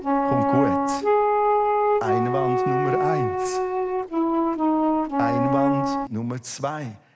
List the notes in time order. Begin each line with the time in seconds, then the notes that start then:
0.00 C#4
1.01 G#4
2.01 F#4
4.07 E4
4.56 D#4
5.07 C#4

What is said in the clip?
Kommt gut. Einwand Nummer eins. Einwand Nummer zwei.